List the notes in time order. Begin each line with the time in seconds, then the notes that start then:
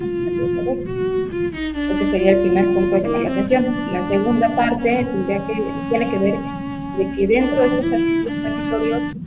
0.00 F4
0.85 F#4
1.31 F4
1.52 D#4
1.74 D4
2.17 F4
3.04 A#3
3.25 C4
3.50 D4
4.77 C#4
7.40 D4
7.82 E4
8.27 D4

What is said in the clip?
Nacional de Desarrollo. Ese sería el primer punto a llamar la atención. La segunda parte tendría que, tiene que ver de que dentro de estos artículos transitorios